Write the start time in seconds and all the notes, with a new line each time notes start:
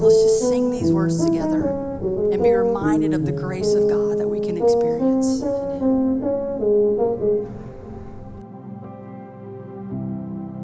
0.00 A3
0.40 B3
0.80 E3
1.18 E4
1.40 D#4
1.60 C#4
2.02 F#3
2.16 G#3
2.39 A#3
2.81 D#3
3.20 C#3
3.59 G#3
4.59 A#3
4.99 C4
5.41 C#4
5.80 C4
6.21 C#4
6.59 G#3
6.97 A#3
7.19 G#3